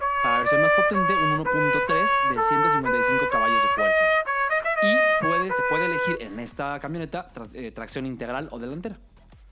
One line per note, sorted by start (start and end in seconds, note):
0.00 0.44 C#5
0.44 0.92 D5
0.93 1.40 C#5
1.45 1.87 B4
1.87 2.35 C#5
2.36 2.84 A4
2.84 3.30 B4
3.30 3.77 C#5
3.77 4.24 D#5
4.26 4.49 C#5
4.49 4.61 D#5
4.64 4.76 E5
4.76 5.21 D#5
5.21 5.45 C#5
5.49 6.21 B4